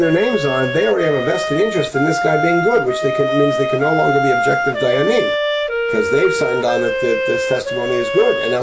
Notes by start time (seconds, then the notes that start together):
0.00 C#5
0.95 D#5
1.93 F5
2.86 D#5
3.80 F5
4.74 D5
5.68 A#4
6.66 C5
7.65 C#5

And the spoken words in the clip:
their names on, they already have a vested interest in this guy being good, which they can, means they can no longer be objective dayanim. Because they've signed on that, that this testimony is good, and now